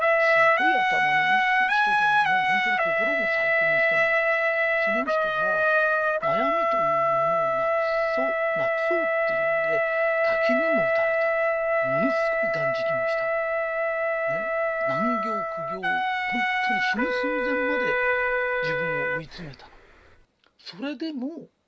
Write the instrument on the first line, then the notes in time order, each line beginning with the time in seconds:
trumpet
0.00 E5
0.57 F#5
1.69 G#5
2.25 F#5
2.78 E5
5.06 D#5
6.21 E5
15.82 F#5
16.97 B4